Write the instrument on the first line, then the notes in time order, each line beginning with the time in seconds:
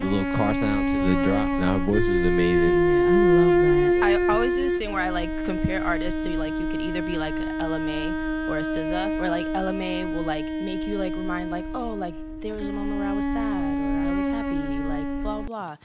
viola
0.00 C#4
1.92 F4
4.83 D#4
12.59 C#4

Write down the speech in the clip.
the little car sound to the drop. Now her voice was amazing. Yeah, I love that. I always do this thing where I like compare artists to like you could either be like a Ella Mai or a SZA, or like Ella Mai will like make you like remind like oh like there was a moment where I was sad or I was happy like blah blah.